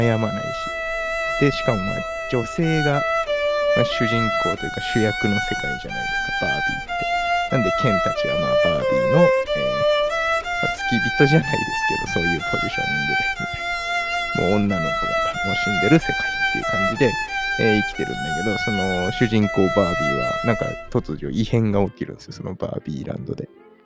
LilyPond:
\new Staff \with { instrumentName = "violin" } { \time 4/4 \tempo 4 = 92 e''1 | fis''8 e''8 d''4 e''4 fis''4~ | fis''4 g''4. f''4 e''8~ | e''8 d''4 c''4 d''4 e''8 |
f''8 g''4 a''4 g''8 f''8 g''8~ | g''8 f''2 e''4 f''8~ | f''8 g''4 e''8 a''8 g''4 fis''8~ | fis''4.~ fis''16 e''2~ e''16 | }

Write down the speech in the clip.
悩まないし。で、しかもまあ女性が、まあ、主人公というか主役の世界じゃないですか、バービーって。なんで、ケンたちはまあバービーの、えーまあ、付き人じゃないですけど、そういうポジショニングで、みたいな。もう女の子が楽しんでる世界っていう感じで、えー、生きてるんだけど、その主人公バービーは、なんか突如異変が起きるんですよ、そのバービーランドで。